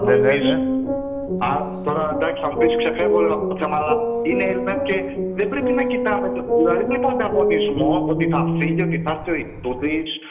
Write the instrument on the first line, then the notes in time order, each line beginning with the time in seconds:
tuba
0.00 G#3
0.41 C4
0.86 C#4
1.28 F#3
2.11 C#4
2.55 A#3
2.99 G#3
3.39 F#3
3.87 A#3
4.29 B3
4.72 C#4
5.15 F#3
5.60 B3
6.47 A#3
6.86 B3
7.30 G#3
7.75 D#3
8.15 E3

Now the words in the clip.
Ναι, θα μου ναι, πεις, ναι. Α, τώρα εντάξει, θα μου πεις ξεφεύγω λίγο από το θέμα, αλλά είναι Έλληνας και δεν πρέπει να κοιτάμε. Το... Δηλαδή, βλέπω ανταγωνισμό ότι θα φύγει, ότι θα έρθει ο Ιτούδη,